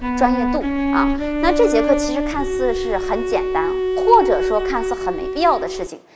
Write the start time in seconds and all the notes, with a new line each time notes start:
0.00 B3
0.61 C#4
1.18 D4
2.37 F#4